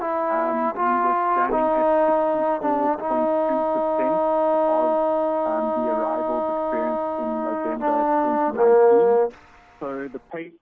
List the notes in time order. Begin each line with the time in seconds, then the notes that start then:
0.00 E4
0.75 F4
1.51 D#4
2.61 D4
2.99 D#4
7.79 D4
8.56 A#3